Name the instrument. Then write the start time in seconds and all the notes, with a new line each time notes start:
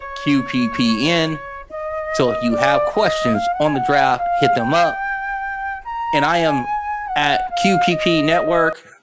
flute
0.00 C#5
1.69 D#5
2.50 D5
2.93 D#5
3.34 F5
3.53 F#5
3.64 G#5
3.75 F#5
4.17 F5
4.57 G5
5.84 A#5
6.26 G#5
7.07 F#5
7.50 F5
7.90 D#5